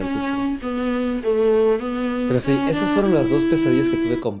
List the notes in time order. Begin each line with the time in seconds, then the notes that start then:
0.00 C#4
0.61 B3
1.23 A3
1.79 B3
2.44 C#4
2.72 D4
3.04 E4